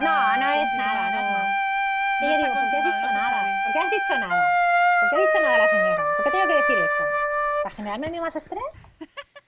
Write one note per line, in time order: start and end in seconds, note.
0.00 4.29 G5
4.29 5.14 F5
5.14 5.98 D#5
5.98 7.69 D5